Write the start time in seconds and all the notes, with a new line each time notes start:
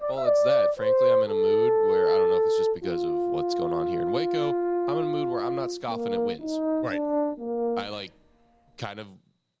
0.00 D5
0.16 E5
0.26 D5
0.77 C5
1.27 A4
2.81 F4
5.88 A#3
6.39 D#4
6.88 D4
7.37 A#3